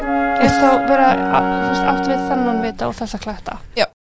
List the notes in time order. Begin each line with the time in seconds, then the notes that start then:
0.00 C#4 G#4 F5
0.56 C#3
1.07 F#3 A#4 F#5